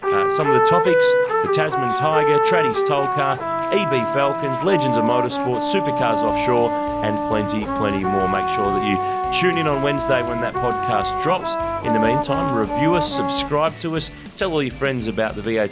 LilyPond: \new Staff \with { instrumentName = "trombone" } { \time 4/4 \tempo 4 = 142 g'4 a'4 b'4 a'8 g'8 | fis'4 a'4. g'8 fis'4 | e'2. d'4~ | d'8 cis'8 d'2.~ |
d'2 cis'4 fis'4~ | fis'2. e'4~ | e'4 fis'2 e'4 | d'4 cis'4 d'4 cis'4 | }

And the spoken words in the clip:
Uh, some of the topics, the Tasman Tiger, Traddy's Toll Car, EB Falcons, Legends of Motorsport, Supercars Offshore, and plenty, plenty more. Make sure that you tune in on Wednesday when that podcast drops. In the meantime, review us, subscribe to us, tell all your friends about the V8